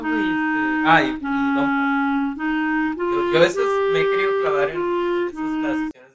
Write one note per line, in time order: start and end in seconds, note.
0.00 1.18 D#4
1.20 2.35 C#4
2.35 2.94 D#4
2.95 3.52 F4
3.52 4.70 G4
4.72 5.30 F4
5.32 5.91 D#4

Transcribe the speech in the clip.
güey, este, ah, y, y Dompa. Yo, yo a veces me he querido clavar en, en esas las sesiones